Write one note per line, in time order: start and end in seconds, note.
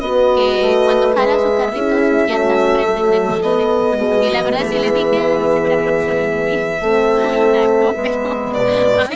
0.00 0.57 B3
0.00 1.14 F#4
0.00 1.71 B4
0.00 1.13 D#5
0.62 1.16 A3
1.14 1.73 G#3
1.14 1.71 G#4
1.14 3.42 E5
1.72 2.27 C#4
1.72 2.29 E4
1.72 2.29 G#4
2.27 3.41 A3
2.27 2.85 C#4
2.27 2.85 F#4
2.85 3.42 F#3
2.85 3.97 A4
3.42 3.97 B3
3.42 6.82 B3
3.42 4.55 D#5
3.97 4.54 B2
3.97 4.25 G#4
4.26 4.54 F#4
4.57 6.80 E3
4.57 6.81 G#4
4.57 8.53 E5
6.80 7.93 A3
6.80 7.95 C4
6.80 7.94 A4
7.94 9.06 G#3
7.94 9.06 B3
7.94 9.06 B4
8.53 9.06 D5